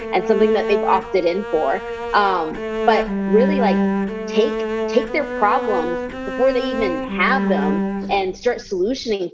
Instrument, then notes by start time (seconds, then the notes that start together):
cello
0.00 A3
1.02 A#3
2.56 A3
3.06 G3
4.07 A3
5.08 B3
6.12 C4
7.07 G3